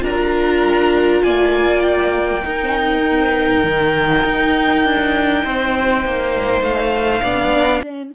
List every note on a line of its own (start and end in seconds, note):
0.00 1.22 D4
0.00 2.40 F4
0.00 1.23 A#4
0.00 1.22 A#5
1.22 2.44 A#3
1.22 2.44 D5
1.22 1.82 G#5
1.82 6.62 G5
2.43 7.23 D#4
2.43 3.63 D#4
2.43 5.43 A#4
3.63 4.23 D#3
4.24 4.84 D#4
4.84 5.44 D4
5.43 6.05 C4
5.43 7.21 C5
6.05 6.61 A#3
6.61 7.21 A3
6.61 7.83 F5
7.21 7.83 B3
7.21 7.83 D4
7.21 7.81 D5